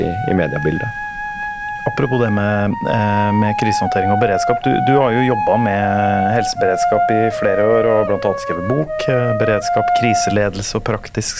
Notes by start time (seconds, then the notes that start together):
0.00 F#5
0.36 G#5
2.70 A#5
3.47 G#5
3.84 F#5
4.20 F5
4.61 F#5
4.99 G#5
5.76 F#5
6.55 F5
7.30 D#5
8.07 C#5
8.85 D#5
9.60 F5